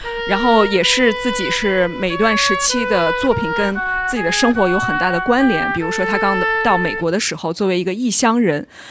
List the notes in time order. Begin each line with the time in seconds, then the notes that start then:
0.03 A#4
0.81 B4
2.08 C#5
2.69 B4
3.30 A#4
3.74 F#4
4.15 G#4
4.54 F#4
5.38 G4
5.80 A4